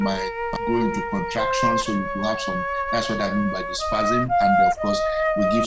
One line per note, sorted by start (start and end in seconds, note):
0.00 1.37 A#4
1.37 1.83 C5
1.84 3.78 C#5
3.78 4.25 D#5
4.28 4.74 F5
4.76 5.65 D#5